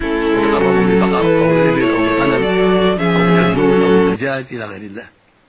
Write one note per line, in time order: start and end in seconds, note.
0.00 0.31 A3
0.00 1.18 C#4
0.00 0.58 E4
0.00 1.20 A4
0.31 0.58 G#3
0.58 1.18 F#3
0.58 0.88 F#4
0.89 1.48 A4
1.18 1.79 E3
1.18 2.37 E4
1.18 1.80 B4
1.48 1.77 G#4
1.77 2.38 A3
1.77 2.96 A4
1.77 2.39 C#5
2.37 2.96 F#3
2.37 2.96 F#4
2.37 2.98 D5
2.96 3.54 F3
2.96 4.15 C#4
2.96 3.57 G#4
2.96 3.55 E5
3.54 4.13 F#3
3.54 4.16 F#4
3.54 4.15 A4